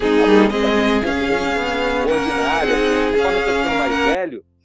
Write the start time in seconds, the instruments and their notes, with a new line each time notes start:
0.00 cello G#3, viola C4, violin D#4 G#4
0.26 cello G3, viola A#3
0.49 cello G#3, viola C4, violin G#4 D#5
1.04 viola C#4, cello C#4, violin F5
1.56 cello B3
2.07 cello A#3, violin A#4 F#5
2.60 cello C4, viola D#4, violin G#4
3.14 viola C#4, cello C#4, violin F5
3.66 cello A#3, violin A#4
3.90 violin F#5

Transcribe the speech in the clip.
absolutamente comum, ordinária. Conforme eu estou ficando mais velho,